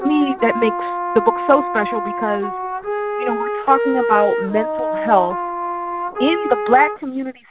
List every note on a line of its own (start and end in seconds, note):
0.00 0.39 F#4
0.39 2.41 F4
2.41 2.82 F#4
2.83 3.65 G#4
3.66 4.48 A#4
4.49 5.29 D#4
5.29 6.12 F4
6.15 6.96 G#4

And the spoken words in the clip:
me, that makes the book so special because, you know, we're talking about mental health in the black community